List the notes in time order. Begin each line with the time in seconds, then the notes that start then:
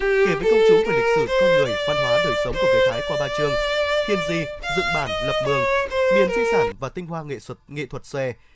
0.00 G4
0.42 A4
0.84 A#4
1.27 C5
1.65 D5
2.54 C5
2.91 D5
4.62 F5
5.06 D#5
5.45 C#5
5.90 C5
6.28 A#4